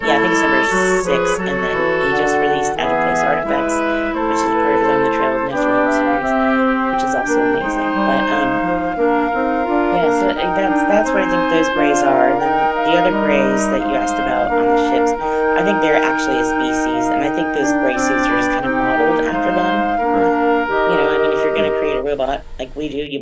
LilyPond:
<<
  \new Staff \with { instrumentName = "flute" } { \time 4/4 \tempo 4 = 87 cis''2. fis''4 | e''2 c''8 b'8 c''4 | d''8 e''16 f''16 e''8 c''8 g''2 | f''2. g''4 |
gis''4 f''4 g''8 f''8 dis''4 | f''2 g''2~ | g''8 f''8 g''2. | f''2 dis''2 | }
  \new Staff \with { instrumentName = "oboe" } { \time 4/4 a'4. b'8 a'2 | gis'4 b'4 a'2 | g'2. c''4~ | c''4 ais'2. |
c''4. ais'2~ ais'8 | c''4 ais'2.~ | ais'2 d''4 g'4 | c''4 ais'2. | }
  \new Staff \with { instrumentName = "clarinet" } { \time 4/4 e'4 fis'8 gis'8 fis'2 | b4 e'2. | d'4 c'4. d'8 dis'4~ | dis'4 d'8 dis'8 f'8 d'8 dis'4~ |
dis'4 f'4 dis'2~ | dis'4 d'4 dis'2~ | dis'2 d'4 dis'4~ | dis'4 d'4 g'2 | }
  \new Staff \with { instrumentName = "bassoon" } { \time 4/4 a8 gis8 fis8 f8 fis8 e8 d4 | e4 gis4 a2 | b4 c'4. ais8 gis8 g8 | gis8 f8 ais8 c'8 d'8 ais8 dis'8 d'8 |
c'4 d'4 dis'4 g4 | gis4 ais4 dis2 | dis'4. d'8 c'8 b8 c'8 ais8 | gis4 ais4 dis2 | }
>>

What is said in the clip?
Yeah, I think it's number six, and then he just released Out of Place Artifacts, which is a part of his On the Trail Nephilim series, which is also amazing. But um, yeah, so uh, that's that's what I think those grays are, and then the other grays that you asked about on the ships, I think they're actually a species, and I think those gray suits are just kind of modeled after them. right. You know, I mean, if you're going to create a robot like we do, you